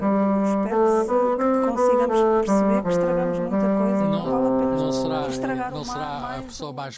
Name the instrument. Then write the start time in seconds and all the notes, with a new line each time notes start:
bassoon
0.00 G3
0.69 A3
1.07 B3
1.37 C4
1.75 B3
2.07 A3
2.46 G3
2.83 F3
3.49 G3
4.22 C3